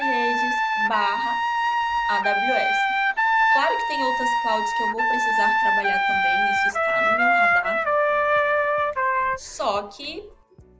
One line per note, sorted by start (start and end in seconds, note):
0.00 0.90 A5
0.92 2.23 A#5
2.23 3.13 G5
3.16 3.60 A5
3.60 4.94 A#5
4.97 5.83 A5
5.83 6.72 G5
6.74 7.17 E5
7.17 7.62 F5
7.64 7.85 E5
7.85 8.95 D5
8.95 9.40 C5